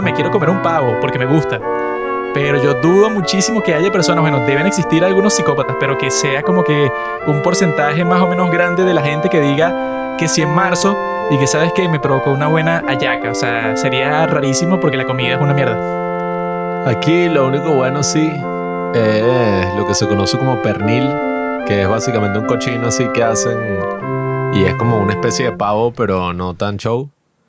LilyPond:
<<
  \new Staff \with { instrumentName = "trumpet" } { \time 4/4 \tempo 4 = 75 b'2 cis''4 d''4 | e''4 f''4 d''4 c''4 | d''4 e''4 f''4 g''4~ | g''4 a''2 g''4 |
f''2 e''4 f''4~ | f''1 | a''4 g''4 f''4 g''8 f''8 | e''4 d''4 c''2 | }
  \new Staff \with { instrumentName = "horn" } { \time 4/4 fis'8 e'8 fis'8 g'8 fis'4. b'8 | a'2 ais'4 g'4 | a'4 ais'4 c''4 d''4 | c''2. d''8 c''16 d''16 |
c''8 b'8 c''2.~ | c''2. a'4 | c''2 d''2~ | d''8 c''4 b'8 g'4 a'4 | }
  \new Staff \with { instrumentName = "trombone" } { \time 4/4 d'8 cis'8 d'8 e'8 d'8 cis'8 b8 g'8 | fis'8 e'8 d'2 e'4 | f'4 g'4 f'2 | e'4 f'2~ f'8 e'8 |
f'8 g'8 a'4 g'4 a'4~ | a'2. c'4 | f'4 g'4 a'4 g'4~ | g'4.~ g'16 f'16 e'4 f'4 | }
  \new Staff \with { instrumentName = "tuba" } { \time 4/4 b,4 b4 ais4 b4 | cis'4 d'4 ais2 | a4 g4 a4 ais4 | c'4 f8 g8 a4 ais8 c'8 |
d'4 c'2 f4~ | f1 | f'4 e'4 d'8 c'8 b4 | c'4 g4 c4 f4 | }
>>